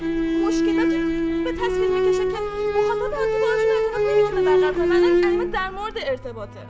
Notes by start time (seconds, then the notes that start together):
0.00 E4
1.57 F#4
2.34 G#4
3.15 A4
3.93 G#4
4.32 F#4
4.74 F4